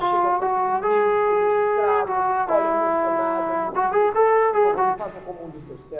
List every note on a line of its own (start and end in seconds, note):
0.00 0.41 F4
0.41 0.82 F#4
0.82 2.06 G#4
2.06 2.48 F#4
2.48 3.72 E4
3.75 3.91 F#4
3.91 4.12 G#4
4.14 4.53 A4
4.53 4.74 G#4
4.77 4.97 F#4